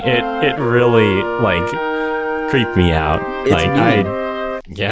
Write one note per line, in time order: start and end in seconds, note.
0.00 0.58 A3
0.00 0.56 C4
0.00 0.59 C5
0.00 0.56 F5
0.56 1.14 A#3
0.56 1.72 F4
0.56 3.18 A#4
0.56 1.14 C#5
1.14 1.72 A#2
1.14 1.71 D5
1.73 2.89 D#3
1.73 2.59 D#4
1.73 3.46 G5
2.59 2.88 F4
2.89 3.47 D#4
2.89 4.61 G4
3.19 3.47 C5
3.47 4.05 B3
3.47 4.03 D5
3.47 4.02 F5
4.02 4.61 C4
4.02 4.61 C5
4.02 4.60 D#5